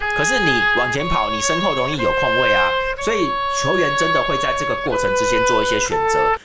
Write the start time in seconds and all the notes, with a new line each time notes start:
0.00 G#4
0.98 C#5
1.98 C5
2.97 C#5
4.90 B4
5.90 A4